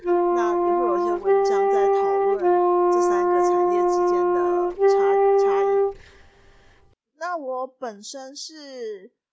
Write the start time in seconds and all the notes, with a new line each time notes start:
0.00 F4
1.22 G4
2.37 F4
4.76 G4